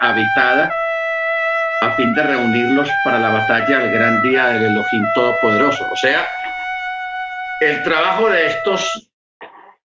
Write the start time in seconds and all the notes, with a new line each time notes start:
0.00 G5
0.69 E5
2.13 F#5
2.87 G5
3.58 E5
4.32 F#5
5.02 E5
5.74 F#5
7.94 E5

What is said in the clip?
habitada a fin de reunirlos para la batalla al gran día del Elohim Todopoderoso. O sea, el trabajo de estos